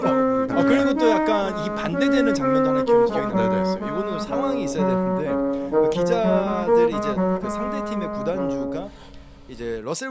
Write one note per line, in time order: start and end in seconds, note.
0.00 0.48 C4
0.49 0.95 C#4
0.95 1.42 D#4
1.42 1.89 G#3
1.91 2.39 C#4
2.39 2.85 C4
2.85 3.08 A#3
3.08 3.32 G#3
3.32 3.79 F#3
3.79 4.26 G#3
4.26 4.74 C#3
4.77 5.23 F#3
5.23 5.70 C#3
5.70 5.94 D#3
5.94 6.18 F3
6.23 6.44 F#3
6.44 6.65 G#3
6.65 6.89 A#3
6.91 7.15 G#3
7.15 7.39 F#3
7.41 8.32 G#3
8.32 8.80 C#3